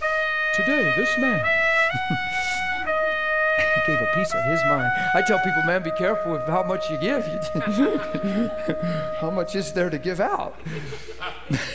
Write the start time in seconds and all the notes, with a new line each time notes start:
0.01 D#5
1.43 E5
1.90 F#5
2.86 D#5
4.30 E5
4.78 F#5
5.73 D#5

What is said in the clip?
Today, this man gave a piece of his mind. I tell people, man, be careful with how much you give. how much is there to give out?